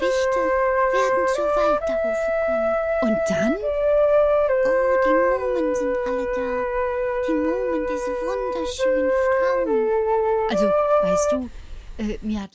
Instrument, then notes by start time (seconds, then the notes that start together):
flute
0.00 C5
1.34 D5
1.80 E5
3.61 D5
4.48 C5
5.38 B4
8.78 C5
9.65 A4
10.51 D5